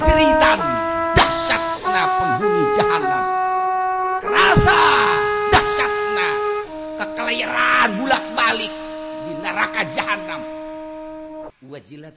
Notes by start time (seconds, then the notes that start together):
0.00 D#4
0.58 E4
1.84 F#4
2.40 G#4
3.01 F#4
4.25 G#4
6.65 D#4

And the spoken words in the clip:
jeritan dahsyatna penghuni jahanam kerasa dahsyatna kekelaran bulak balik di neraka jahanam wajilat